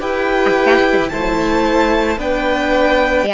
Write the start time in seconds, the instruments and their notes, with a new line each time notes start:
0.00 cello E4, viola G4, violin B4 G5
1.09 cello A3, viola E4, violin C5 A5
2.17 cello B3, viola D4, violin B4 G5